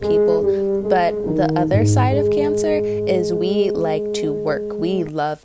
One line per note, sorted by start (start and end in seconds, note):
0.01 0.42 G#3
0.42 0.83 G3
0.83 1.25 G#3
1.26 1.68 D#3
1.71 2.10 G#2
2.10 5.06 G#3